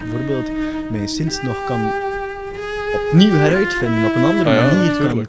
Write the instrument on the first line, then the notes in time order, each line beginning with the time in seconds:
cello
0.00 D#4
1.27 G4
2.55 G#4
3.17 G4
3.53 F4
3.84 E4
4.46 D4